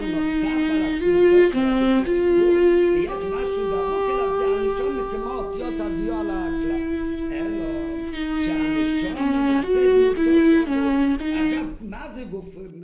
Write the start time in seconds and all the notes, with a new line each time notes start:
0.00 D#4
1.01 F4
1.53 C4
2.05 F4
3.08 G4
5.60 E4
8.13 D#4
9.17 C#4
9.63 F#4
10.16 E4
10.66 C#4
11.19 D#4